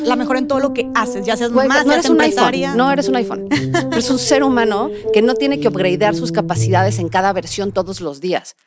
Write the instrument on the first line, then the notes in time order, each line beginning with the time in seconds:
tuba
0.00 D4
0.52 C4
1.01 B3
1.52 C4
1.75 B3
2.05 A3
2.25 G3
2.53 F3
3.01 G3
3.55 C3
3.77 C4
4.01 B3
4.25 A3
4.50 G#3
5.03 A3
5.52 D3
6.03 E3
6.54 A2